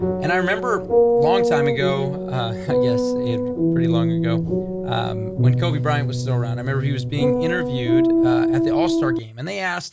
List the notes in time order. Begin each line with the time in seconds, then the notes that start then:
0.00 F#3
0.90 A#3
1.78 F#3
2.67 B3
3.55 E3
4.49 F#3
5.37 B2
7.18 B3
7.85 E4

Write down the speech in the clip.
and I remember a long time ago, uh, I guess it pretty long ago, um, when Kobe Bryant was still around. I remember he was being interviewed uh, at the All Star game, and they asked